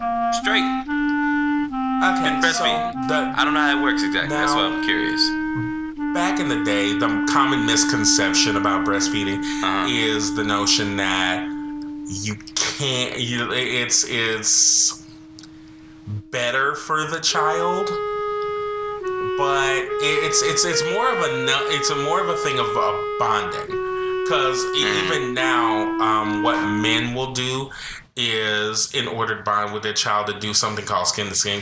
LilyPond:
\new Staff \with { instrumentName = "clarinet" } { \time 4/4 \tempo 4 = 71 ais8 c'8 d'4 c'4 ais8 c'8 | d'4 dis'2 d'4~ | d'1~ | d'2~ d'8 dis'4.~ |
dis'1~ | dis'8 gis'2 fis'4 gis'8~ | gis'8 ais'4 gis'2~ gis'8 | fis'2 e'4 dis'4 | }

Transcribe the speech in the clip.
straight. Okay, so the, I don't know how it works exactly. That's why I'm curious. Back in the day, the common misconception about breastfeeding Uh-huh. is the notion that you can't. You it's it's better for the child. But it's it's it's more of a no- it's a more of a thing of a bonding because even now, um, what men will do is in order to bond with their child to do something called skin to skin